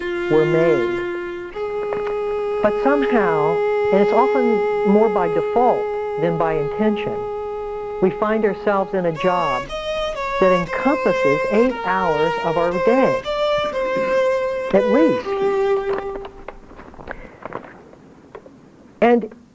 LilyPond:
\new Staff \with { instrumentName = "violin" } { \time 4/4 \tempo 4 = 118 f'2. gis'4~ | gis'1~ | gis'1~ | gis'1~ |
gis'2 cis''4 dis''4 | cis''4 c''2 ais'4~ | ais'4 c''4 d''4 c''4~ | c''4 b'4 g'2 | }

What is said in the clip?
were made. But somehow, and it's often more by default than by intention, we find ourselves in a job that encompasses eight hours of our day, at least. And